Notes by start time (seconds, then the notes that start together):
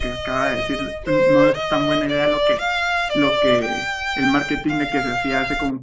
0.00 D#5
1.06 C5
1.54 D#5
2.09 D5
2.58 F5
3.09 D5
3.61 G5
4.68 F5